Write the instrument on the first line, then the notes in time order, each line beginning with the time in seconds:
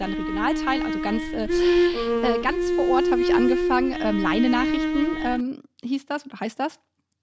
viola
0.01 D#4
1.48 F4
1.94 A#3
2.47 F4
3.91 D#4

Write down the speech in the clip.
dann Regionalteil, also ganz, äh, äh ganz vor Ort habe ich angefangen. Ähm, Leine-Nachrichten ähm, hieß das oder heißt das.